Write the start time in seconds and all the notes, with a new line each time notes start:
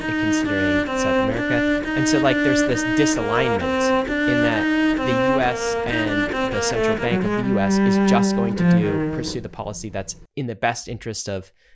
0.00 D#4
0.45 D4
0.86 C4
1.37 D4
1.84 D#4
2.26 D4
2.72 D#4
3.16 A#3
3.60 C4
4.07 D4
4.52 D#4
4.97 C4
5.43 A#3
5.89 D#4
6.08 D4
6.32 C4
6.51 A#3
6.74 A3
6.97 A#3
7.10 F#3
7.22 G#3
7.44 G3
8.58 F3
8.81 D#3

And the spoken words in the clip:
considering South America. And so like there's this disalignment in that the US and the central bank of the US is just going to do pursue the policy that's in the best interest of